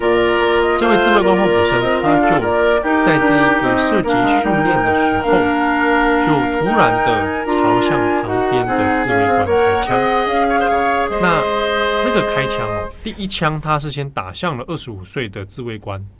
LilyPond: <<
  \new Staff \with { instrumentName = "flute" } { \time 4/4 \tempo 4 = 149 d''4. dis''8 f''4 d''4~ | d''8 dis''8 f''4 d''4 ais'4~ | ais'4 dis''4 f''4 g''4~ | g''4 f''2.~ |
f''8 g''4. gis''8 ais''4 gis''8~ | gis''8 fis''2 f''4 fis''8~ | fis''4. f''2 dis''8~ | dis''1 | }
  \new Staff \with { instrumentName = "oboe" } { \time 4/4 ais'2 c''4 ais'4~ | ais'4. a'8 ais'4 g'4~ | g'2 ais'2~ | ais'1~ |
ais'1~ | ais'4. gis'2 cis''8~ | cis''8 dis''4. cis''16 c''16 cis''4 c''8~ | c''1 | }
  \new Staff \with { instrumentName = "clarinet" } { \time 4/4 f'1~ | f'2. dis'4~ | dis'2 d'4 dis'4~ | dis'4 d'2.~ |
d'8 dis'2 f'4.~ | f'8 fis'4 dis'4 gis'4 ais'8~ | ais'8 gis'2.~ gis'8~ | gis'1 | }
  \new Staff \with { instrumentName = "bassoon" } { \time 4/4 ais,4 ais4 a4 ais4~ | ais8 c'8 d'4 ais4 dis'4 | d'4 c'4 ais8 gis8 g8 f8 | dis4 ais2.~ |
ais8 dis'2 d'4.~ | d'8 dis'4 c'4 cis'8 c'8 ais8~ | ais8 c'4 cis'4 cis4 gis8~ | gis1 | }
>>